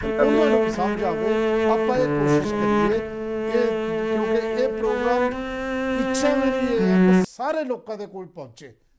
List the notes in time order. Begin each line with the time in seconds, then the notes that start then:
0.01 A3
0.74 G#3
0.97 A3
1.96 D3
2.43 G#3
2.92 A3
4.84 B3
5.31 C4
6.78 F#3